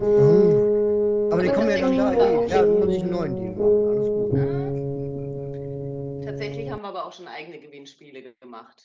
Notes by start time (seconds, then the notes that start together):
0.00 G#3
1.45 C#4
1.80 C4
2.13 A#3
2.51 G#3
2.85 F#3
3.58 G#3
4.31 C#3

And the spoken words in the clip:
Ah. Aber die Aber kommen ja dann da eh. Ja, muss ich einen neuen Deal machen, alles gut. Ah. Tatsächlich haben wir aber auch schon eigene Gewinnspiele ge- gemacht.